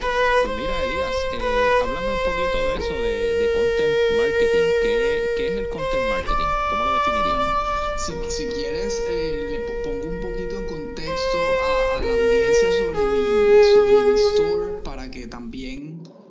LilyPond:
\new Staff \with { instrumentName = "viola" } { \time 4/4 \tempo 4 = 130 b'4 c''2 b'4 | c''2 ais'2~ | ais'1~ | ais'8 c''4 d''2~ d''8~ |
d''4. ais'2~ ais'8~ | ais'1 | c''2 ais'2 | gis'1 | }